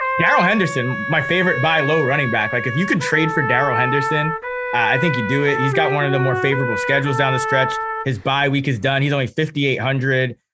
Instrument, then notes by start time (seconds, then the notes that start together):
trumpet
0.00 C5
0.49 C#5
2.99 B4
3.11 A4
4.42 B4
5.47 A4
5.72 G4
6.00 F#4
6.50 B4
7.04 A4